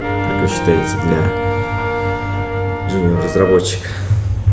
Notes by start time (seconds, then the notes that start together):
0.00 G#3 D4 A#4 F5
0.25 G3
0.50 F3 D#4 G5
0.74 D#3
0.97 A#3 D4 F5
3.14 D#3 A#3 D#5